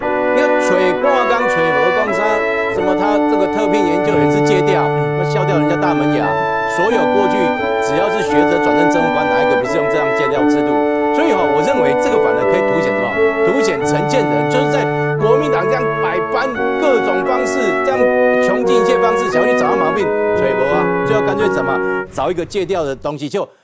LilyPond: <<
  \new Staff \with { instrumentName = "trumpet" } { \time 4/4 \tempo 4 = 87 b'4. cis''8 d''4 e''4 | fis''1~ | fis''8 g''8 a''4 g''2 | fis''4 g''4 e''4 fis''4~ |
fis''2 e''2 | fis''2 cis''2 | fis''4 e''4 dis''4 cis''4 | dis''8 cis''8 b'2 ais'4 | }
  \new Staff \with { instrumentName = "horn" } { \time 4/4 fis'2 b'4 a'4~ | a'1~ | a'2 b'4 a'4~ | a'4 b'4 a'2~ |
a'4 b'2 a'4~ | a'1 | fis'1~ | fis'4 gis'2 fis'4 | }
  \new Staff \with { instrumentName = "trombone" } { \time 4/4 d'4. e'8 fis'4 e'4 | d'1~ | d'4 e'4 d'4 e'4 | d'2 e'4 d'4~ |
d'2. cis'4 | d'2 e'2 | cis'2 b4 ais4 | b8 cis'8 dis'4 cis'2 | }
  \new Staff \with { instrumentName = "tuba" } { \time 4/4 b2. cis'4 | d'2 d2 | d'4 cis'4 b4 cis'4 | d'4 b4 cis'4 d'4~ |
d'8 cis'8 b8 a8 g4 a4 | d2 a2 | ais2 b4 fis4 | b8 ais8 gis8 fis8 f8 cis8 fis4 | }
>>